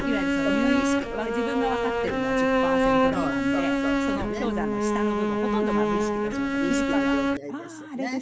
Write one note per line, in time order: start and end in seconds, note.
0.00 1.02 C#4
1.02 2.07 A#3
2.10 3.13 C4
3.13 4.19 C#4
4.21 6.31 G#3
6.31 7.36 C#4